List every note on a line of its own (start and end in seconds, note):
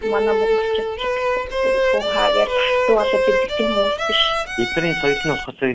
0.01 0.97 A4
0.97 1.47 B4
1.50 1.99 C5
1.99 2.46 D5
2.46 2.96 B4
2.98 3.48 C5
3.48 3.98 D5
3.98 4.46 E5
4.46 5.45 F#5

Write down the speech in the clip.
манай монголчууд чиг хуу хаагээл хатуу болоод байдаг тийм хүмүүс биш. Эдний соёл нь болохоор